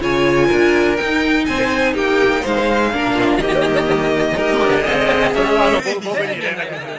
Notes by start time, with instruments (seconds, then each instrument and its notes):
0.00 cello C#3, viola F4, violin C#5 G#5
0.46 cello D4, violin A#4
0.96 viola D#4, cello D#4, violin G5
1.45 cello C4, violin C5 G#5
1.93 cello A#3, violin G4 G5
2.41 cello G#3, violin C5 F5
2.93 cello A#3, viola D4, violin A#4
3.14 violin F4
3.38 cello D#3, viola A#3, violin G4 D#5
4.35 cello D#4, viola G4, violin A#4
4.61 cello D4
4.83 cello C4, viola G#4, violin D#5
5.33 cello C#4, violin C#5 E5